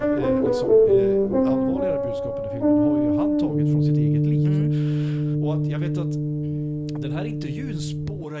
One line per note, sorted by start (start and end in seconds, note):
0.00 0.21 D4
0.22 0.44 C4
0.44 0.66 B3
0.68 0.87 A3
0.87 1.30 G3
1.32 1.75 C4
1.75 2.60 C#4
2.60 3.46 D4
3.46 8.24 D3